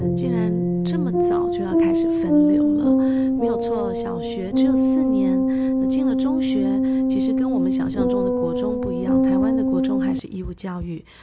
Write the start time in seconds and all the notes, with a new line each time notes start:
0.00 F3
1.13 F4
1.70 E4
2.26 D4
2.82 C4
3.38 A#3
4.52 C4
7.96 B3
9.06 C4